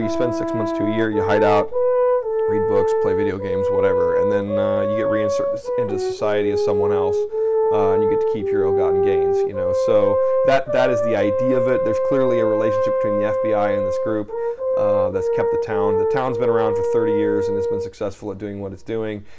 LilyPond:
\new Staff \with { instrumentName = "horn" } { \time 4/4 \tempo 4 = 107 e'2 a'4 b'4 | a'2 b'2 | cis''2 b'8 fis'8 gis'4~ | gis'4 a'2 g'4~ |
g'4 c''2 d''4 | c''1~ | c''4. ais'8 c''4 ais'4 | a'4 ais'2. | }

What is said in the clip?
you spend six months to a year, you hide out, read books, play video games, whatever, and then uh, you get reinserted into society as someone else, uh, and you get to keep your ill-gotten gains. You know, so that that is the idea of it. There's clearly a relationship between the FBI and this group. Uh, that's kept the town. The town's been around for 30 years and it's been successful at doing what it's doing.